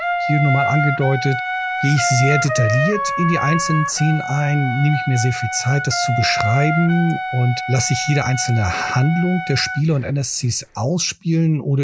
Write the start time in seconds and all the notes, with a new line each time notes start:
0.00 F5
1.00 F#5
1.96 F5
2.48 D#5
2.92 C#5
3.96 F#5
5.90 F5
6.88 F#5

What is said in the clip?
Hier nur mal angedeutet, gehe ich sehr detailliert in die einzelnen Szenen ein, nehme ich mir sehr viel Zeit, das zu beschreiben und lasse ich jede einzelne Handlung der Spieler und NSCs ausspielen oder